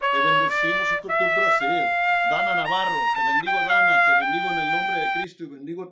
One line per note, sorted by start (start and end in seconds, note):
0.01 0.49 C#5
0.49 1.02 D5
1.08 1.60 E5
1.60 2.65 F5
2.65 3.15 A#5
3.15 3.42 A5
3.45 3.69 G5
3.69 4.21 F5
4.21 5.24 G5